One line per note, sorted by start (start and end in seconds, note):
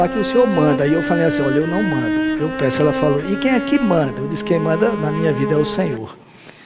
0.00 0.80 C4
0.82 1.61 D4
1.61 2.39 D#4
2.39 3.19 C4
3.21 4.01 C#4
4.01 5.97 G#3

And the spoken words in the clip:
aqui o senhor manda. Aí eu falei assim, olha, eu não mando, eu peço. Ela falou, e quem é que manda? Eu disse, quem manda na minha vida é o Senhor.